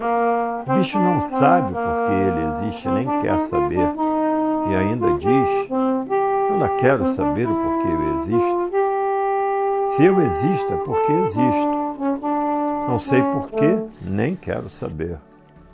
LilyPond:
\new Staff \with { instrumentName = "saxophone" } { \time 4/4 \tempo 4 = 138 ais4. c'8 d'4 c'4 | ais2~ ais8 c'8 d'8 dis'8 | f'8 d'8 dis'2~ dis'8 f'8 | g'4 c'4 g'2 |
c'8 d'8 e'2 f'4 | g'1~ | g'4 a'4 d'4. cis'8 | d'2 cis'4 a4 | }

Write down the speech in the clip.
O bicho não sabe o porquê ele existe, nem quer saber, e ainda diz: Eu lá quero saber o porquê eu existo. Se eu existo é porque existo. Não sei porquê, nem quero saber.